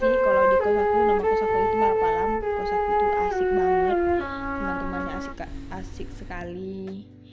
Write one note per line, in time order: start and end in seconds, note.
0.00 0.59 C5
0.59 1.19 G#4
1.22 2.41 A4
2.41 3.31 G#4
3.31 3.90 F#4
3.90 4.19 F4
4.19 5.39 C#4